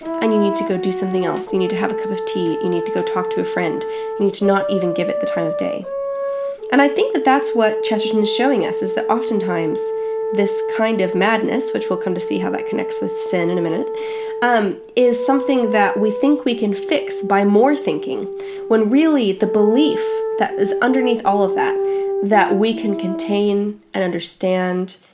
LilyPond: \new Staff \with { instrumentName = "horn" } { \time 4/4 \tempo 4 = 82 e'4 fis'4 a'2~ | a'2 d''2 | cis''4 a'2.~ | a'1~ |
a'1~ | a'8 b'2 g'4.~ | g'2~ g'8 a'4. | g'8 a'8 g'4. f'8 e'4 | }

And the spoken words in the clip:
and you need to go do something else. You need to have a cup of tea. You need to go talk to a friend. You need to not even give it the time of day. And I think that that's what Chesterton is showing us is that oftentimes this kind of madness, which we'll come to see how that connects with sin in a minute, um, is something that we think we can fix by more thinking, when really the belief that is underneath all of that, that we can contain and understand